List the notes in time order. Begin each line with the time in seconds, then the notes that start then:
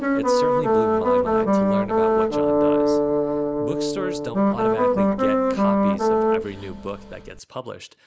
0.00 C#4
0.22 B3
0.62 A3
1.02 B3
1.25 A3
1.44 G3
1.88 A3
2.29 D3
4.33 G3
4.56 A3
4.76 B3
4.95 G3
5.17 C4
5.55 G3
5.98 A3